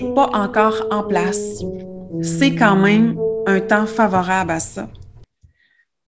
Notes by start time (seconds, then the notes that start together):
0.00 B3
0.53 A3
1.03 G#3
1.60 F#3
2.10 E3
3.15 A3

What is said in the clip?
pas encore en place. C'est quand même un temps favorable à ça.